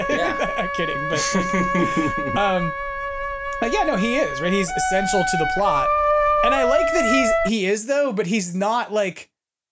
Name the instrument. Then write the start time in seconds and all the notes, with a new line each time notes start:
flute
0.00 C#5
4.67 F#5
5.63 D5
6.55 E5